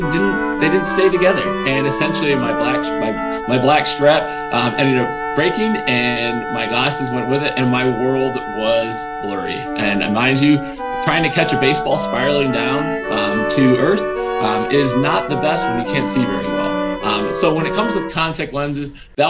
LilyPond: <<
  \new Staff \with { instrumentName = "flute" } { \time 4/4 \tempo 4 = 106 b'4. cis''8 d''4 cis''4 | d''4 e''4 fis''2~ | fis''1~ | fis''1~ |
fis''2. g''4 | fis''4 e''2 d''4~ | d''4 fis''4 d''8 e''8 fis''4 | b'8 cis''8 d''4 cis''2 | }
  \new Staff \with { instrumentName = "oboe" } { \time 4/4 fis'4 g'4 a'8 b'8 a'4~ | a'1~ | a'1~ | a'1~ |
a'2. b'4 | fis'4 b'4 a'2~ | a'4 cis''4 b'4 ais'4 | b'2. ais'4 | }
  \new Staff \with { instrumentName = "clarinet" } { \time 4/4 d'4. e'8 fis'4 e'4 | d'4. cis'8 d'2~ | d'1~ | d'1~ |
d'1~ | d'2 cis'4 fis'4~ | fis'2.~ fis'8 e'8 | d'8 cis'8 d'4 g'4 fis'8 e'8 | }
  \new Staff \with { instrumentName = "bassoon" } { \time 4/4 b8 a8 g4 fis8 g8 a8 g8 | fis8 d8 a4 d2~ | d1~ | d1~ |
d4 d'4 cis'4 b4 | a4 g4 a4 d4~ | d4 ais4 b4 fis4 | g4. fis8 e4 fis4 | }
>>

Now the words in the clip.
didn't they didn't stay together. And essentially my black my my black strap um, ended up breaking and my glasses went with it and my world was blurry. And mind you trying to catch a baseball spiraling down um, to earth um, is not the best when you can't see very well um, so when it comes with contact lenses, that